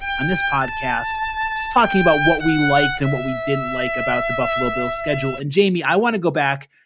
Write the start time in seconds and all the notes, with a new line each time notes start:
0.00 G5
0.61 A5
1.82 G5
2.39 F#5
3.03 E5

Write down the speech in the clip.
on this podcast just talking about what we liked and what we didn't like about the Buffalo Bills schedule. And Jamie, I want to go back